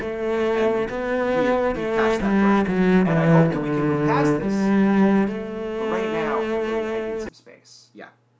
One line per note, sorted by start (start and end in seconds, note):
0.00 0.88 A3
0.89 1.75 B3
1.75 2.19 A3
2.21 2.65 G3
2.67 3.06 F#3
3.06 3.50 E3
3.54 4.40 D3
4.40 5.27 G3
5.27 7.26 A3